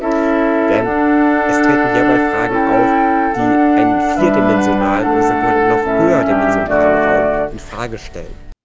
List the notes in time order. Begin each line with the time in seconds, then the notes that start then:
0.00 C#4 E4 A4 E5
0.83 D4 F#5
2.46 C#4 E4
2.53 G5
3.33 D4 F#5
4.16 G3 B4 E5
4.57 F#5
4.79 G5
4.99 A3 A4 F#5
5.82 A2 C#4 E5
6.25 G2 G4
6.64 D3 A3 F#4 D5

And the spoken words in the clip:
Denn es treten hierbei Fragen auf, die einen vierdimensionalen oder sogar noch höherdimensionalen Raum in Frage stellen.